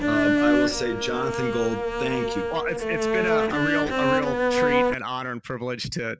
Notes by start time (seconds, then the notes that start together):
0.00 D4
0.70 A#3
2.79 A3
3.51 D4
3.90 C4
4.23 B3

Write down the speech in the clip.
Um, I will say, Jonathan Gold, thank you. Well, it's it's been a, a real a real treat and honor and privilege to